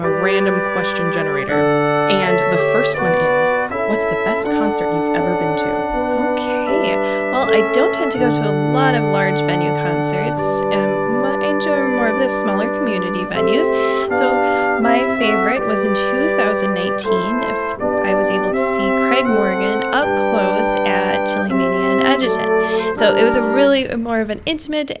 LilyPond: <<
  \new Staff \with { instrumentName = "trumpet" } { \time 4/4 \tempo 4 = 81 d''2 fis''4 e''4 | d''4 e''4 fis''2~ | fis''4 e''2 fis''4~ | fis''2 d''2~ |
d''2 e''4 f''4 | e''4 d''2 c''4 | d''4 e''4 fis''4 g''4~ | g''4 e''4 d''8. c''16 ais'4 | }
  \new Staff \with { instrumentName = "horn" } { \time 4/4 b'2 d''4 cis''4 | b'4 a'2. | b'2 a'2~ | a'2 b'2~ |
b'2 g'2~ | g'8 a'8 b'2 a'4 | g'2 a'4 b'4~ | b'4 g'4 a'4 g'4 | }
  \new Staff \with { instrumentName = "trombone" } { \time 4/4 g'2 a'4. g'8 | fis'4 e'4 d'2~ | d'2 cis'4 d'4~ | d'1~ |
d'2 c'4 d'4 | e'8 fis'8 g'2 e'4 | d'4 c'2 d'4~ | d'4 c'4 a4 d'4 | }
  \new Staff \with { instrumentName = "tuba" } { \time 4/4 g2 d4 a4 | b4 cis'4 d'4 cis'4 | b4 g4 a4 d4~ | d2 g2~ |
g2 a4 b4 | c'4 g2 a4 | b4 c'4 a4 g4~ | g4 c'4 fis4 g4 | }
>>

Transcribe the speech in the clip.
a random question generator. And the first one is What's the best concert you've ever been to? Okay. Well, I don't tend to go to a lot of large venue concerts and I enjoy more of the smaller community venues. So, my favorite was in 2019. If I was able to see Craig Morgan up close at Chili Mania in Edgerton. So, it was a really more of an intimate